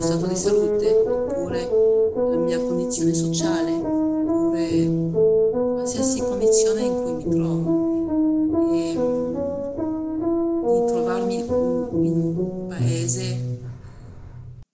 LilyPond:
\new Staff \with { instrumentName = "tuba" } { \time 4/4 \tempo 4 = 141 e8 fis8 gis4 a8 b8 cis'8 b8 | a4 b2 e4 | e'4 dis'4 e'4 e4 | a4 b4 c'8 b8 a4 |
b4 e4 e'4 dis'4 | e'4 b4 cis'4 dis'4 | e'4 ais2 b4 | e4 fis4 b,2 | }